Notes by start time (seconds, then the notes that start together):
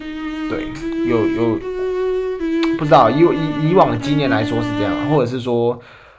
0.00 D#4
0.80 E4
1.61 F#4
2.39 E4
2.83 D4
4.00 C#4
4.39 D4